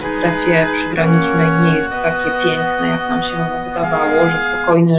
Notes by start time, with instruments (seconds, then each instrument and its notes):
0.00 double bass G#3, clarinet D#4, oboe G#4 B4
0.94 double bass A#3, clarinet C#4, oboe F#4 C#5
1.90 double bass B3, clarinet B3, oboe D#5
3.81 double bass G#3, oboe G#4 F5